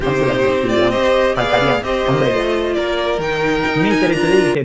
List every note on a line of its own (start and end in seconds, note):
0.00 0.46 C3
0.00 0.70 D#4
0.00 0.89 G4
0.00 0.68 C5
0.47 1.36 C4
0.68 0.92 F4
0.68 0.90 D5
0.90 1.37 G4
0.90 1.35 C5
0.90 1.36 D#5
1.35 1.82 B3
1.35 1.83 G#4
1.35 1.80 D5
1.35 1.83 F5
1.82 2.05 C4
1.82 2.27 G4
1.82 2.75 C5
1.82 2.73 D#5
2.07 2.30 A#3
2.27 2.76 A3
2.27 3.18 F4
2.73 3.18 A#3
2.73 4.55 A#4
2.73 3.19 D5
3.18 3.64 D#3
3.18 4.14 D#4
3.18 3.89 G5
3.67 4.13 D#4
3.89 4.12 G#5
4.12 4.55 D4
4.12 4.55 F4
4.12 4.55 A#5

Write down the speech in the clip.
fans de las morcillo. Vamos, faltaría más. Hombre, ya. Mystery Today dice,